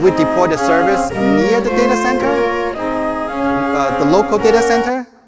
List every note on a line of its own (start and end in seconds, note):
0.00 0.55 C4
0.00 0.55 D#4
0.00 1.10 G#4
0.00 0.55 D#5
0.55 0.82 C#4
0.55 1.10 C#4
0.55 1.10 F5
0.84 1.10 C4
1.10 1.65 G3
1.10 1.65 A#3
1.10 1.64 A#4
1.10 1.39 D#5
1.39 1.66 C#5
1.65 2.19 A3
1.65 2.75 F4
1.65 2.20 C5
2.20 2.75 A#3
2.20 2.74 A#4
2.20 2.73 C#5
2.73 3.29 C4
2.73 3.29 D#4
2.73 4.40 G#4
2.73 3.27 D#5
3.27 3.83 C#4
3.27 4.90 C#4
3.27 4.36 F5
3.83 4.38 C4
4.38 4.90 A#3
4.38 4.90 A#4
4.38 4.90 F#5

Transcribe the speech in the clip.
we deploy the service near the data center, uh, the local data center,